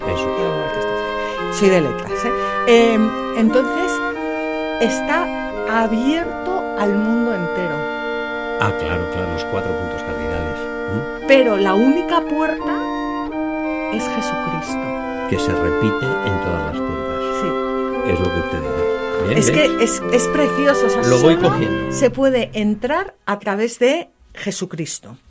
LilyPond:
<<
  \new Staff \with { instrumentName = "oboe" } { \time 4/4 \tempo 4 = 87 c''2. d''4 | dis''4 f''4 g''2 | f''1~ | f''1~ |
f''16 g''4. gis''8 ais''4 g''8.~ | g''2~ g''16 f''4.~ f''16~ | f''16 e''4.~ e''16 g''4 f''4 | e''4 d''2 c''4 | }
  \new Staff \with { instrumentName = "viola" } { \time 4/4 g'4 c''2 b'4 | c''4 ais'2 c''4~ | c''4 ais'2.~ | ais'1~ |
ais'2.~ ais'8. c''16~ | c''16 d''4 c''8 b'8 a'4 b'8.~ | b'16 g'2~ g'8. a'4 | e'4 a'4 g'8 f'8 e'4 | }
  \new Staff \with { instrumentName = "trombone" } { \time 4/4 dis'2 gis'4 g'4~ | g'4 f'4 dis'2~ | dis'4 d'2.~ | d'1~ |
d'16 dis'2 f'4 dis'8.~ | dis'16 d'4 e'4 f'4 d'8.~ | d'16 c'2.~ c'8.~ | c'2 b4 g4 | }
  \new Staff \with { instrumentName = "tuba" } { \time 4/4 c'8 ais8 gis4 f4 g4 | c'4 d'4 dis'4 c'4 | gis4 ais2.~ | ais1~ |
ais16 dis'2 d'4 dis'8.~ | dis'16 b4 c'4 d'4 g8.~ | g16 c'4.~ c'16 b4 a4 | g4 f4 g4 c4 | }
>>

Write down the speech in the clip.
Eso es. Menos mal que estás ahí. Soy de letras, ¿eh? Em, entonces, está abierto al mundo entero. Ah, claro, claro, los cuatro puntos cardinales. Pero la única puerta es Jesucristo. Que se repite en todas las puertas. Sí. Es lo que usted decía. es que es, es, precioso. O lo voy cogiendo. Se puede entrar a través de Jesucristo.